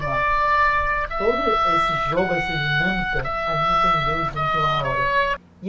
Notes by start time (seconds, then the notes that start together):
0.00 D5
1.10 E5
2.16 F#5
3.23 E5
4.35 D#5
4.83 C#5